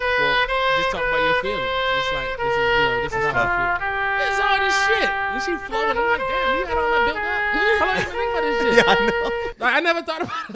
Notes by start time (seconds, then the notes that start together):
0.00 B4
0.47 C5
0.96 B4
1.43 C5
2.37 A#4
3.11 A4
3.33 F4
3.79 G4
5.71 A4
5.94 A#4
6.18 C5
6.68 A#4
7.13 G#4
8.13 A#4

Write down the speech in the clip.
well, just talk about your feelings. It's like this is, you know, this is That's how tough. I feel. It's hard as shit. And she flowing. I'm like, damn, you had all that built up. How long you been thinking about this shit? Yeah, I know. Like, I never thought about it.